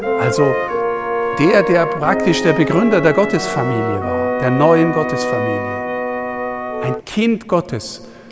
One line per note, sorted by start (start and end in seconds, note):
0.00 0.67 A3
0.00 0.34 C4
0.00 0.69 C5
0.00 0.35 F5
0.34 2.01 F4
0.34 0.68 D#5
0.68 2.02 A#3
0.68 2.02 A#4
0.68 2.02 C#5
2.02 2.68 C4
2.02 2.68 D#4
2.02 3.35 G#4
2.02 2.68 D#5
2.68 3.35 C#4
2.68 3.34 C#4
2.68 4.00 E5
3.34 4.01 F#3
3.34 7.00 F#4
3.34 4.02 A#4
4.00 7.00 B3
4.00 6.68 B4
4.00 7.00 D#5
6.69 7.00 A4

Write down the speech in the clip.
also der, der praktisch der Begründer der Gottesfamilie war, der neuen Gottesfamilie. Ein Kind Gottes.